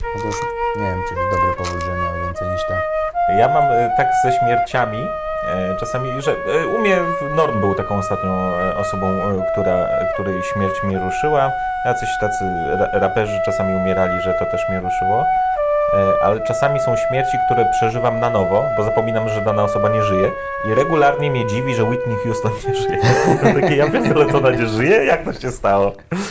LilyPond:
\new Staff \with { instrumentName = "flute" } { \time 4/4 \tempo 4 = 77 ais'4. c''8 cis''4 dis''4 | f''4 fis''8 f''8 dis''2 | cis''2 dis''2 | e''4 cis''4 fis''2~ |
fis''4 e''2 fis''4 | d''4 e''4 fis''4 e''4~ | e''4 d''4 cis''4 b'4~ | b'4 g'4 fis'8 e'4. | }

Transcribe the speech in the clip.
Chociaż nie wiem, czy jest dobry powód, że miały więcej niż te. Ja mam e, tak ze śmierciami e, czasami, że e, u mnie w- Norm był taką ostatnią osobą, która, której śmierć mnie ruszyła. Jacyś tacy ra- raperzy czasami umierali, że to też mnie ruszyło. Ale czasami są śmierci, które przeżywam na nowo, bo zapominam, że dana osoba nie żyje i regularnie mnie dziwi, że Whitney Houston nie żyje. Takie, ja pierdolę, to ona nie żyje? Jak to się stało?